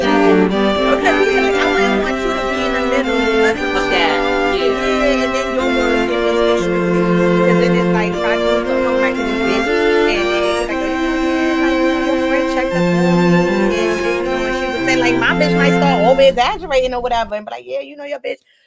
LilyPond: <<
  \new Staff \with { instrumentName = "violin" } { \time 4/4 \tempo 4 = 118 g'4 d''4 g''4 f''4 | e''2 f''4 g''4 | f''4 e''2 f''4 | d''4 c''2. |
d''4 c''4 f''2 | g''8 ais''8 g''2.~ | g''4 a''2 gis''4 | g''2 f''2 | }
  \new Staff \with { instrumentName = "violin" } { \time 4/4 d'4 g'2.~ | g'2 a'4 g'4~ | g'2. f'4~ | f'1~ |
f'2~ f'8 g'8 a'4 | d''4 c''2.~ | c''1~ | c''4. ais'8 a'2 | }
  \new Staff \with { instrumentName = "viola" } { \time 4/4 b8 a8 b8 c'8 d'8 c'8 d'8 b8 | c'2. d'4~ | d'4 c'2. | ais4 a2. |
ais4 c'2 f'4~ | f'4 e'2.~ | e'4 f'2.~ | f'4 e'4 c'2 | }
  \new Staff \with { instrumentName = "cello" } { \time 4/4 g8 fis8 g8 a8 b8 a8 b8 g8 | c'4 b4 a4 b4~ | b4 c'2 a4 | ais4 f2. |
ais2 a4 d'4 | ais4 c'2.~ | c'4 f4. g8 a8 ais8 | c'4 c4 f2 | }
>>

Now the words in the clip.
that. Because yeah, like I wouldn't want you to be in the middle of some of shit. that, yeah. Yeah. and then your words get misconstrued. Because then it's like if I do start talking back to this bitch, and then she's like, oh, you know, yeah, like you know, your friend checked up on me and shit, you know, and she was saying like my bitch might start over exaggerating or whatever, and be like, yeah, you know, your bitch